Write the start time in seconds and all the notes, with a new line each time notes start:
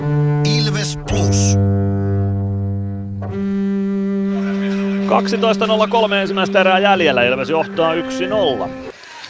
0.00 D3
1.08 G2
3.29 G3
7.75 C4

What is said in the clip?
Ilves Plus. 12.03 ensimmäistä erää jäljellä. Ilves johtaa 1-0.